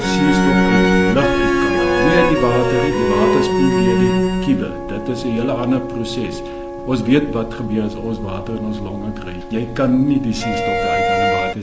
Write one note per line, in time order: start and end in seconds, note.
0.00 1.15 F#3
0.00 1.17 C#4
0.00 1.15 A#4
0.00 1.16 F#5
1.15 1.73 C#4
1.15 2.32 F4
1.15 2.91 C#5
1.15 2.33 G#5
1.76 2.34 B3
2.32 2.92 A#3
2.32 4.63 F#4
2.32 4.62 A#5
2.91 3.48 G#3
2.91 3.47 B4
3.47 4.64 F#3
3.47 11.53 C#5
4.62 11.53 C#4
4.62 10.40 F4
4.62 10.39 G#5
10.39 11.53 A#4
10.39 11.53 F5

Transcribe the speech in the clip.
suurstof uit lug uit kan haal. Nie uit die water nie, die water spoel deur die kiewe. Dit is 'n hele ander proses. Ons weet wat gebeur as ons water in ons longe kry. Jy kan nie die suurstof daar uithaal en water